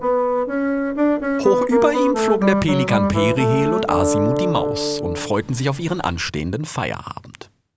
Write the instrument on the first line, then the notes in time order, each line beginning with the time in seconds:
bassoon
0.00 B3
0.46 C#4
0.95 D4
1.20 C#4
1.43 B3
1.70 A#3
1.92 B3
2.13 A3
2.40 G3
2.67 F#3
2.88 G3
3.12 E3
3.36 A3
3.86 D3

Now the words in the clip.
Hoch über ihm flogen der Pelikan Perihel und Asimu die Maus und freuten sich auf ihren anstehenden Feierabend.